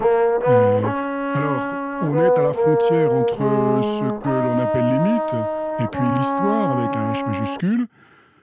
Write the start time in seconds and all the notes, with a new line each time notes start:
0.00 A#3
0.40 B3
0.85 C#4
2.11 B3
2.53 A#3
3.36 G#3
4.24 D#4
5.91 C#4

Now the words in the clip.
Euh, alors, on est à la frontière entre ce que l'on appelle les mythes et puis l'histoire avec un H majuscule.